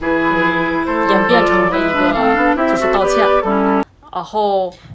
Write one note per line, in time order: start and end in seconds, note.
0.00 0.86 E3
0.00 1.29 E4
0.00 0.87 G#4
0.00 0.85 B4
0.85 1.06 A3
0.85 1.71 A4
0.85 1.28 C5
1.06 1.27 G3
1.27 1.48 F3
1.27 1.69 F4
1.27 1.71 D5
1.50 1.71 F#3
1.69 2.16 G#3
1.69 1.91 E4
1.69 2.14 B4
1.69 2.12 E5
1.93 2.14 D4
2.12 2.35 A3
2.12 2.34 C4
2.12 2.56 A4
2.12 2.55 F5
2.34 2.55 B3
2.34 2.56 D4
2.55 2.98 C4
2.55 2.78 E4
2.55 2.77 G4
2.55 2.99 E5
2.79 3.00 F#4
2.79 2.99 A4
2.99 3.42 B3
2.99 3.43 G4
2.99 3.42 B4
2.99 3.42 D5
3.42 3.83 G3
3.42 3.83 C#4
3.42 3.83 E4
3.42 3.83 A4